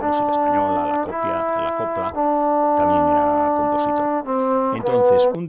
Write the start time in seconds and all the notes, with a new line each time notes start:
0.00 D4
1.08 E4
2.14 D4
4.24 C4
4.82 B3